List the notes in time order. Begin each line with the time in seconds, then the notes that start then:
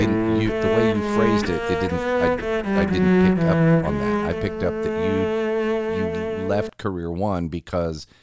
0.00 A2
0.47 A3
0.95 G#3
1.45 A#3
1.89 B3
2.40 A3
2.64 G3
2.89 F#3
3.36 E3
3.86 G#3
4.30 A3